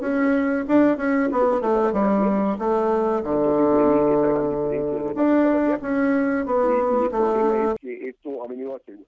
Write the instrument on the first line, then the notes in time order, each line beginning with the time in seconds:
bassoon
0.00 C#4
0.67 D4
0.97 C#4
1.31 B3
1.60 A3
1.92 G3
2.58 A3
3.23 D3
5.14 D4
5.82 C#4
6.45 B3
7.11 A3